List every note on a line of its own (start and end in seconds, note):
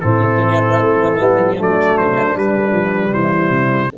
0.00 0.80 A2
0.00 1.17 C4
0.00 1.56 E4
0.00 1.56 A4
0.80 1.19 A3
1.17 1.59 G3
1.17 1.56 B3
1.56 2.35 F#3
1.56 2.35 A3
1.56 3.12 D4
1.56 1.97 D5
1.97 2.36 C5
2.35 2.71 G3
2.35 3.90 G3
2.35 3.13 B4
2.71 3.10 F3
3.12 3.50 E3
3.12 3.90 E4
3.12 3.90 C5
3.50 3.89 C3